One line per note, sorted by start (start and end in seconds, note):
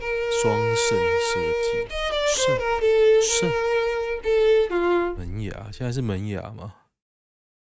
0.00 1.86 A#4
1.90 2.12 D#5
2.12 2.35 D5
2.37 2.59 C5
2.59 2.81 A#4
2.81 3.27 A4
3.27 4.20 A#4
4.23 4.70 A4
4.70 5.16 F4